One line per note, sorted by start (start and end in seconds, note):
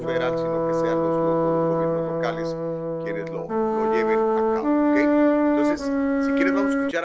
0.00 3.46 E3
3.48 4.62 A3
4.62 5.77 D4
5.77 6.91 C#4